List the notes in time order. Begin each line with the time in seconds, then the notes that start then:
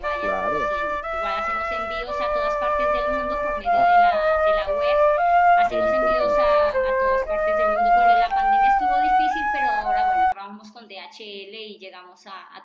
0.02 D5
1.02 E5
2.06 D5
3.64 F5
4.11 D#5
4.66 D5
5.17 F5
5.70 D#5
6.19 D5
6.73 C5
7.25 D#5
7.75 F5
8.30 G5
8.79 F#5
9.30 G#5
9.83 F#5